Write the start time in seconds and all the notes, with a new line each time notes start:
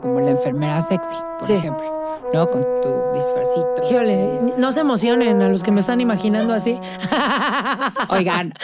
0.00 B3
0.55 E4
1.66 D#4
2.20 B3
5.03 A#3
5.57 F#3